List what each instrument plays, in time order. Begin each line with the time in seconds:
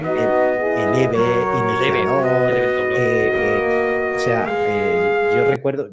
0.00 double bass B3, horn D#4, saxophone F#4, trumpet D#5
0.56 horn E4, saxophone G#4
1.12 double bass F#3, horn F#4, saxophone A#4, trumpet C#5
2.21 double bass B3, saxophone B4, trumpet D#5
3.35 double bass A#3
4.45 double bass G#3, horn G#4, trumpet F5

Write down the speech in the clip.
el, el EVE, iniciador, el, o sea, eh, yo recuerdo,